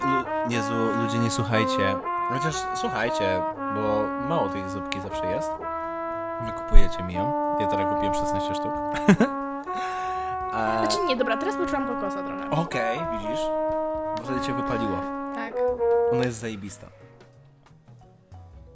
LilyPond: \new Staff \with { instrumentName = "trombone" } { \time 4/4 \tempo 4 = 118 f'8 dis'8 cis'2 c'4 | f'4 fis'4 dis'4 cis'4~ | cis'2 dis'4 e'4~ | e'2 d'2~ |
d'2 cis'4 fis'4~ | fis'4 f'4 cis'2~ | cis'4 fis'8 e'8 dis'2 | cis'2~ cis'8 b8 ais4 | }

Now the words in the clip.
Lu- Jezu, ludzie nie słuchajcie. Chociaż słuchajcie, bo mało tej zupki zawsze jest. Wy kupujecie mi ją. Ja teraz kupiłem 16 sztuk. A- Znaczy nie, dobra, teraz poczułam kokosa trochę. Okej, widzisz? Bo wtedy cię wypaliło. Tak. Ona jest zajebista.